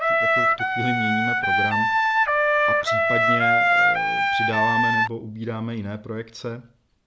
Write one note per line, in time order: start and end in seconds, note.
0.00 0.57 E5
0.58 1.43 F#5
1.43 1.71 G5
1.71 2.26 A5
2.26 2.83 D5
2.86 3.39 E5
3.39 3.95 F5
3.95 4.52 G5
4.52 5.07 A5